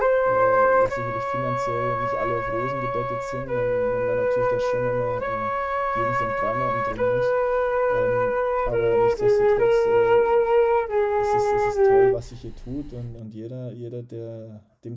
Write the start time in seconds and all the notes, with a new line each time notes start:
0.00 C5
0.89 C#5
3.47 B4
5.20 C#5
6.97 B4
8.71 A#4
9.18 G#4
9.58 A#4
10.88 G#4
11.74 G4